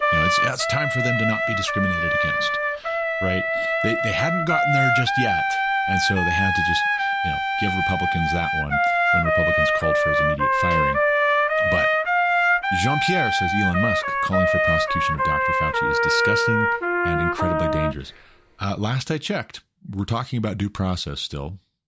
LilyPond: \new Staff \with { instrumentName = "trumpet" } { \time 4/4 \tempo 4 = 107 d''4 e''2 d''4~ | d''4 e''2. | f''4 g''2 gis''4~ | gis''8 g''2. f''8~ |
f''8 dis''4 d''4 c''4 d''8~ | d''8 dis''4 f''4 g''4.~ | g''8 dis''8 cis''8 dis''4 cis''8 c''4 | ais'2 f'4 dis'4 | }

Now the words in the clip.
You know, it's it's time for them to not be discriminated against right? They they hadn't gotten there just yet. And so they had to just, you know, give Republicans that one when Republicans called for his immediate firing. But Jean Pierre says Elon Musk calling for prosecution of Dr. Fauci is disgusting and incredibly dangerous. Uh, last I checked, we're talking about due process still.